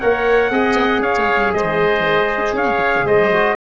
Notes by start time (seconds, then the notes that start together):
0.00 A#3 A#4 C#5 F#5
0.50 C4 G#4 D#5
0.99 C#4 C#5 F5
1.53 G#3 C5 D#5
2.52 C#4 C#5 F5
3.04 G#3 C5 D#5
3.31 F#4